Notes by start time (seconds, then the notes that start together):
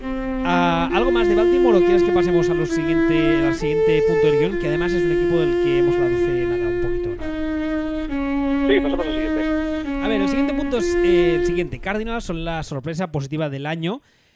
0.00 C4
0.90 F4
2.69 E4
3.60 A4
4.50 F4
7.19 D#4
8.08 C#4
8.98 D#4
9.84 C#4
10.77 F4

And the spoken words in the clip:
Ah, ¿Algo más de Baltimore o quieres que pasemos a siguiente, al siguiente punto del guion, que además es un equipo del que hemos hablado hace nada, un poquito nada? Sí, pasamos al siguiente. A ver, el siguiente punto es eh, el siguiente. Cardinals son la sorpresa positiva del año,